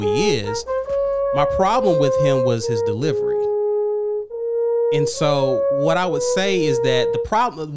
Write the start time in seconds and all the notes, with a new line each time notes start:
0.00 G#4
0.43 A#4
0.66 C5
0.85 C#5
1.72 C5
2.60 A#4
2.98 G#4
4.30 A#4
5.14 C#5
6.03 B4
6.42 A#4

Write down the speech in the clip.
he is. My problem with him was his delivery. And so what I would say is that the problem